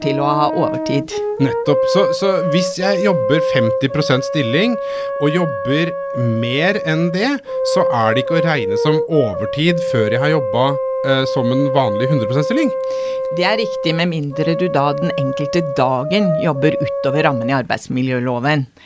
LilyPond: \new Staff \with { instrumentName = "horn" } { \time 4/4 \tempo 4 = 109 dis'2 gis'8 ais'8 c''4 | cis''4 c''2 cis''4~ | cis''1~ | cis''4. c''4 cis''8 c''8 ais'8~ |
ais'8 dis''8 cis''8 c''2~ c''8~ | c''1~ | c''2 cis''2~ | cis''4 dis''4 cis''2 | }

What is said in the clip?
til å ha overtid. Nettopp. Så, så hvis jeg jobber 50% stilling, og jobber mer enn det, så er det ikke å regne som overtid før jeg har jobba eh, som en vanlig 100 %-stilling. Det er riktig, med mindre du da den enkelte dagen jobber utover rammen i arbeidsmiljøloven,